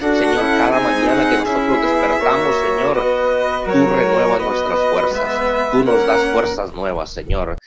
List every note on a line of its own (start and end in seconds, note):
0.00 0.36 D4
0.00 0.37 F#4
0.00 0.73 A4
0.00 0.71 F#5
0.36 0.71 C#4
0.36 0.71 E4
0.71 1.44 C4
0.71 1.45 D#4
0.71 2.20 G#4
0.71 1.08 G#5
1.08 1.44 F#5
1.44 1.80 C#4
1.44 2.20 E4
1.44 2.91 E5
1.80 2.17 B3
2.19 2.93 A#3
2.19 5.12 F#4
2.19 2.93 C#5
2.93 3.65 B3
2.93 3.66 B4
2.93 3.68 D#5
3.65 4.38 F#3
3.65 4.38 A#4
3.65 4.39 C#5
4.38 5.09 B3
4.38 5.84 B4
4.38 5.12 D#5
5.09 5.83 G#3
5.09 5.84 B3
5.09 5.85 E5
5.84 6.58 A#3
5.84 6.57 C#4
5.84 6.58 A#4
5.84 6.58 F#5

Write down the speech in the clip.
Señor, cada mañana que nosotros despertamos, Señor, tú renuevas nuestras fuerzas. Tú nos das fuerzas nuevas, Señor.